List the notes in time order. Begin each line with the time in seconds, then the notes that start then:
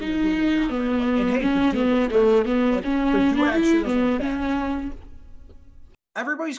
0.00 D#4
0.69 B3
1.41 C#4
1.74 B3
2.10 A3
2.45 B3
2.83 C#4
3.36 D4
3.52 E4
3.85 B3
4.20 C#4